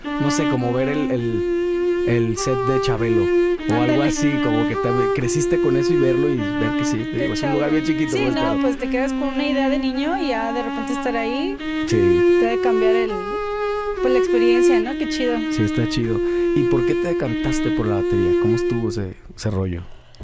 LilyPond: \new Staff \with { instrumentName = "viola" } { \time 4/4 \tempo 4 = 101 d'4 c'4 f'2 | g'4 f'4 dis'4 d'4 | g'8. f'2 d'4 dis'16~ | dis'4.~ dis'16 cis'4 c'4~ c'16~ |
c'8. cis'2~ cis'8. dis'8 | f'4 fis'4 gis'4. fis'8 | f'4 dis'2 f'4~ | f'4 dis'4 f'2 | }